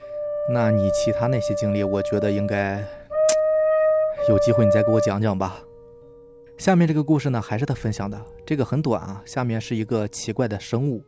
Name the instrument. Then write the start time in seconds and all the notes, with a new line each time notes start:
horn
0.00 D5
3.10 D#5
4.17 D5
5.18 A#4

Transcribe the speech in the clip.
那你其他那些经历，我觉得应该有机会你再给我讲讲吧。下面这个故事呢，还是他分享的，这个很短啊。下面是一个奇怪的生物。